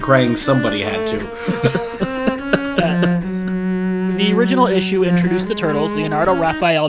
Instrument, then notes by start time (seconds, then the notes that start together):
cello
0.00 D#4
0.42 D4
0.80 A3
1.22 A#3
1.99 C4
2.38 C#4
2.81 F3
3.23 F#3
5.03 F3
5.25 F#3
5.43 G#3
6.25 C#4
6.46 D#4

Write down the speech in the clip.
Krang, somebody had to. uh, the original issue introduced the turtles leonardo raphael